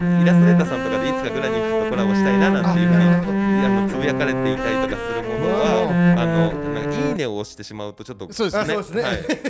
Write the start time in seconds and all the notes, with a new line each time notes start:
0.00 F3
0.64 C4
1.27 A3
1.94 G3
2.58 F3
3.23 G3
3.92 C3
4.57 C4
4.91 A#3
5.23 A3
5.88 F3
6.18 E3
6.52 D3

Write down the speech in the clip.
イラストレーターさんとかでいつかグラニフとコラボしたいななんていうふうにあのつぶやかれていたりとかするものはうあのなんかいいねを押してしまうとちょっとそうですねはい、